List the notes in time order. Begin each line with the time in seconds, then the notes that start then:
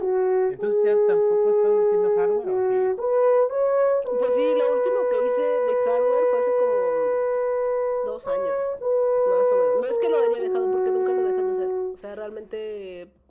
0.00 F#4
0.59 G#4
2.43 F#4
2.98 B4
3.49 C#5
4.04 B4
8.23 C#5
8.80 B4
9.87 A#4
10.38 F#4